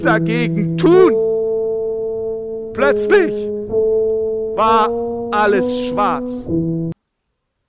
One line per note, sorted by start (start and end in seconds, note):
0.00 0.91 E3
0.91 2.76 A3
2.76 3.68 G#3
3.69 4.61 A3
4.62 5.52 A#3
5.52 6.44 B3
6.48 6.92 E3